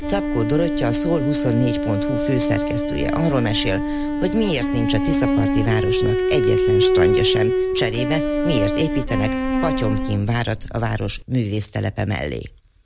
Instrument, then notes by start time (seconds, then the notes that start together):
viola
0.00 D4
4.59 C#4
5.67 F#4
7.95 D4
9.06 C4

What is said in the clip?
Capkó Dorottya, a Szól 24.hu főszerkesztője arról mesél, hogy miért nincs a Tiszaparti városnak egyetlen standja sem. Cserébe miért építenek Patyomkin várat a város művésztelepe mellé.